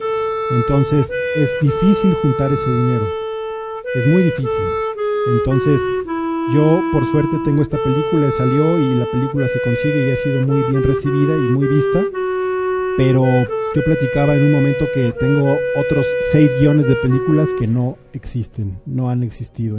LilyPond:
\new Staff \with { instrumentName = "clarinet" } { \time 4/4 \tempo 4 = 109 a'2 b'4 a'4~ | a'2. b'4 | a'4 gis'4 fis'4 e'4~ | e'2 a'2~ |
a'4 b'2 a'8 g'8 | fis'4 g'4 fis'2 | b'8 a'8 b'2~ b'8 ais'8 | b'2~ b'8 ais'8 fis'4 | }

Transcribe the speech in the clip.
Entonces, es difícil juntar ese dinero. Es muy difícil. Entonces, yo por suerte tengo esta película, salió y la película se consigue y ha sido muy bien recibida y muy vista. Pero yo platicaba en un momento que tengo otros seis guiones de películas que no existen, no han existido.